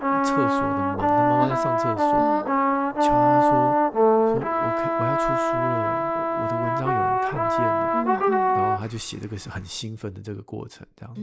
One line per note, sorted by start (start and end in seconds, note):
0.00 0.98 C#4
1.00 1.49 D4
1.49 1.96 E4
1.96 2.45 D4
2.46 2.94 C#4
2.94 3.92 D4
3.92 4.41 A3
4.41 6.85 E4
6.85 7.33 F#4
7.35 8.06 E4
8.06 8.18 F#4
8.20 8.31 G4
8.31 8.80 F#4